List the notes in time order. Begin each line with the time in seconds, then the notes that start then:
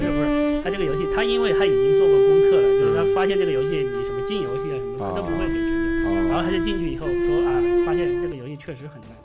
0.00 D4
0.64 G4
5.25 E4
7.03 F4